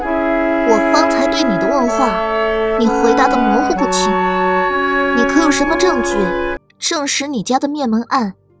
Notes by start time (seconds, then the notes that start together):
0.00 C#4 E4 G#4 E5
1.86 A3 A4 C#5
2.82 C#4 B4 F#5
3.28 G#3
3.74 F#3 F#4 C#5 A5
4.68 C#4 G#5
5.64 C#3 F4
6.09 B4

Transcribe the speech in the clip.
我方才对你的问话，你回答的模糊不清，你可有什么证据证实你家的灭门案